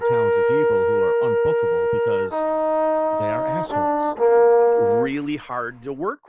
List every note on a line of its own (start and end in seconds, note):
0.00 2.30 A#4
2.30 3.69 D#4
3.70 4.16 D4
4.17 5.10 A#3